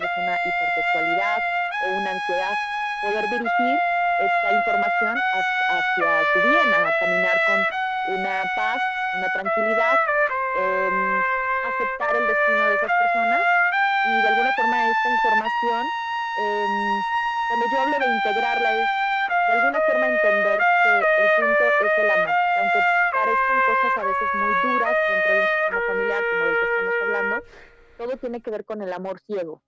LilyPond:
\new Staff \with { instrumentName = "trumpet" } { \time 4/4 \tempo 4 = 70 f''2 gis''2 | f''2 fis''4 d''4 | e''4 fis''2 e''8. d''16 | c''2 d''4 f''4 |
g''4 a''4 ais''2~ | ais''4 g''4. f''8 dis''4 | f''8 dis''8 d''8 dis''8 f''4 c''4 | cis''4 dis''4 ais'2 | }